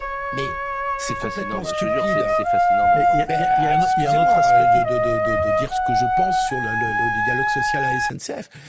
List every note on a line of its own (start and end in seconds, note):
0.00 1.61 C#5
1.63 2.43 D#5
2.43 3.24 F5
3.25 4.05 F#5
4.05 4.84 F5
4.84 5.65 D#5
5.68 6.48 F#5
6.48 8.10 G#5